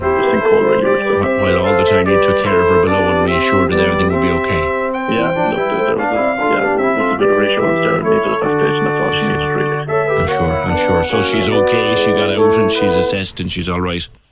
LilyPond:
<<
  \new Staff \with { instrumentName = "trumpet" } { \time 4/4 \tempo 4 = 146 c''2 d''4 e''4 | f''8 e''8 d''4 c''4 d''4 | e''4 d''4 e''2 | g''2~ g''8 f''4.~ |
f''8 e''4 d''4 e''4 cis''8~ | cis''8 d''2.~ d''8 | e''4 fis''2~ fis''8 e''8 | d''2 cis''4 b'4 | }
  \new Staff \with { instrumentName = "horn" } { \time 4/4 g'4 a'8 c''4 b'8 c''4~ | c''4 b'4 a'4 g'4~ | g'1 | c''4. b'8 c''8 d''4 a'8 |
g'4 a'8 b'2 a'8~ | a'1 | cis''8 b'8 cis''4 b'4 fis'4~ | fis'4 e'2. | }
  \new Staff \with { instrumentName = "trombone" } { \time 4/4 e'2 g'2 | a'4 g'4 e'4 d'4 | c'4 g4 c'2~ | c'4 d'8 e'4 d'8 e'8 f'8 |
d'8 e'8 f'8 g'2 e'8~ | e'8 fis'2.~ fis'8 | a'8 g'8 fis'8 e'8 d'4 cis'4 | b2 a4 b4 | }
  \new Staff \with { instrumentName = "tuba" } { \time 4/4 c'8 b8 a4 g4 c'8 b8 | a4 g4 a4 b4 | c'4 b4 c'2~ | c'8 e8 f8 g8 a8 b8 c'8 d'8 |
b8 c'4 g4 e4 a8~ | a8 d2.~ d8 | a4 ais4 b4 ais4 | b4 gis4 a2 | }
>>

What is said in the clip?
sinkhole. Really. Wh- While all the time you took care of her below and reassured her that everything would be okay. Yeah, look, there there was a yeah, there was a bit of reassurance there needed at that stage, and that's all she needed really. I'm sure. I'm sure. So she's okay. She got out and she's assessed and she's all right.